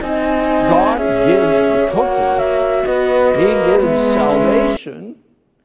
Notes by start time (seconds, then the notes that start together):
0.00 C4 D#4 D#5 G#5
0.95 C#4 G#4 C#5 E5
1.87 A#3 F#4
1.93 F#5
2.38 E5
2.85 B3 B4 D#5
3.35 A#3
3.80 G#3 B3 E5
4.30 C#4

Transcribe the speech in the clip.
God gives the cookie, He gives salvation,